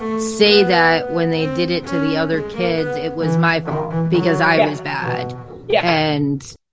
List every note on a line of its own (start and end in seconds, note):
0.00 0.46 A3
0.47 1.38 B3
1.38 1.84 C4
1.86 2.31 C#4
2.31 2.54 G#3
2.54 2.76 A#3
2.76 3.20 B3
3.20 3.67 E3
3.70 3.91 D#3
3.91 4.14 E3
4.17 5.04 F#3
5.04 5.50 B2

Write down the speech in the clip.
say that when they did it to the other kids, it was my fault because I yeah. was bad. Yeah. And